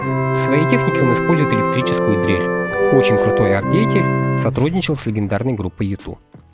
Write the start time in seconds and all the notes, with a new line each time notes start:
0.00 C3 E4 G4 C5
0.89 E3 C4
1.80 F3 A4 D5
2.69 G3 B3 G4
3.15 F4
3.60 C3 G3 E4 C5